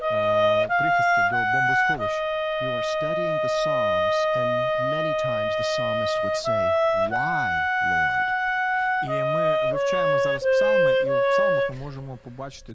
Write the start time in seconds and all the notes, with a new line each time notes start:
0.00 D#5
0.68 F5
1.30 F#5
1.97 D#5
6.43 E5
7.09 F#5
9.07 D#5
9.73 C#5
10.41 C5
11.05 C#5